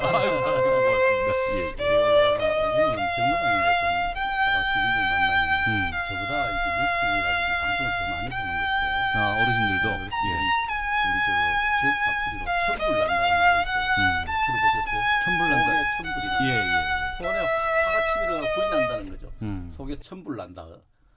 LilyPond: \new Staff \with { instrumentName = "violin" } { \time 4/4 \tempo 4 = 101 c''2. d''4 | dis''4 f''2 g''4~ | g''2 f''2~ | f''2 g''2~ |
g''4 ais''4 gis''2~ | gis''4 f''8 dis''8 f''4 fis''4 | a''4 gis''2 fis''4~ | fis''4 e''2 dis''4 | }